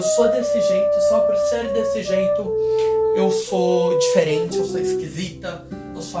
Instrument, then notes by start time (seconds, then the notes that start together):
horn
0.00 D#5
0.41 D5
1.61 C#5
2.04 D5
2.44 A4
3.47 B4
4.27 A4
4.51 G4
4.68 F#4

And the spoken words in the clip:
sou desse jeito, só por ser desse jeito eu sou diferente, eu sou esquisita, eu sou